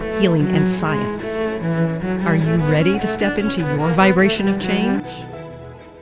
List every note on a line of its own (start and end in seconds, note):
0.00 0.39 A3
0.41 0.79 F#3
0.79 1.19 G#3
1.22 1.60 A3
1.60 2.00 E3
2.01 2.20 F#3
2.20 2.40 G3
2.44 2.59 A3
2.59 2.79 B3
2.79 2.99 C#4
3.00 3.19 A3
3.19 3.39 D4
3.40 3.60 C#4
3.61 3.80 B3
3.80 3.98 A#3
3.98 4.18 B3
4.20 4.38 A3
4.38 4.58 G3
4.62 4.79 F#3
4.79 4.99 G3